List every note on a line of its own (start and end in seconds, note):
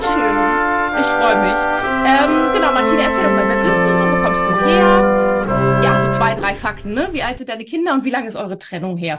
0.00 0.93 D4
0.00 0.92 F4
0.00 0.91 A4
0.00 1.82 F5
0.92 1.84 B3
0.92 1.83 D4
0.92 2.74 G4
1.82 4.56 C4
1.82 2.30 C4
1.82 3.64 E5
2.31 2.76 B3
2.76 3.17 A3
2.76 4.56 A4
3.17 3.62 G3
3.65 4.54 F3
3.65 5.46 D5
4.54 5.45 G3
4.54 5.44 B3
4.54 5.01 G4
5.01 5.46 F4
5.44 6.38 C3
5.44 6.35 G3
5.44 6.37 E4
5.44 6.37 C5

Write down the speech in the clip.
Sehr schön. Ich freue mich. Ähm, genau, Martina, erzähl doch mal, wer bist du so? Wo kommst du her? Ja, so zwei, drei Fakten, ne? Wie alt sind deine Kinder und wie lange ist eure Trennung her?